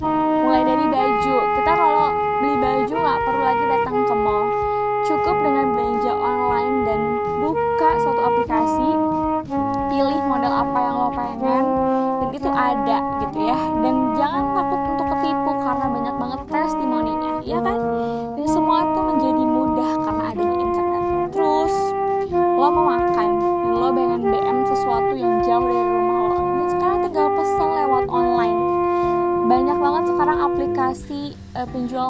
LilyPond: \new Staff \with { instrumentName = "saxophone" } { \time 4/4 \tempo 4 = 62 dis'4 gis'2 ais'4 | gis'2.~ gis'8. ais'16~ | ais'8. dis'4 cis'2 c'16~ | c'8. cis'4 dis'4 cis'4~ cis'16~ |
cis'4 dis'4 ais4 dis'4~ | dis'4 f'4 g'4 f'4~ | f'4 g'4 f'2 | g'4 f'2. | }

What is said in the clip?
mulai dari baju. Kita kalau beli baju nggak perlu lagi datang ke mall. Cukup dengan belanja online dan buka suatu aplikasi pilih model apa yang lo pengen dan itu ada gitu ya. Dan jangan takut untuk ketipu karena banyak banget testimoninya ya kan? Dan semua itu menjadi mudah karena adanya internet. Terus lo mau makan dan lo pengen BM sesuatu yang jauh dari rumah lo. Dan sekarang tinggal pesan lewat online banyak banget sekarang aplikasi uh, penjual